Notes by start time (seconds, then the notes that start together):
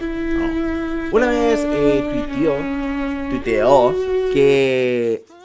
0.00 E4
1.14 D4
2.28 C#4
3.44 F#4